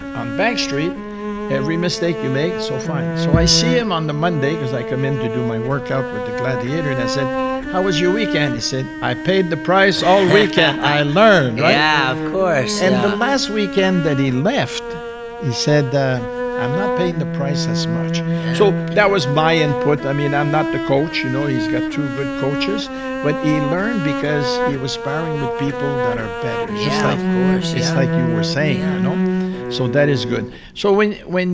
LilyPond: \new Staff \with { instrumentName = "cello" } { \time 4/4 \tempo 4 = 63 cis'4 gis4 a4 e4 | a2 b4 c'4 | d'4 dis'2. | dis4 gis4 cis'4 ais4~ |
ais4 b4 e2 | b4 e'4 dis'4 cis'4 | c'4 cis'8 b8 ais4 b8 ais8 | gis8 fis8 e4 fis4 b,4 | }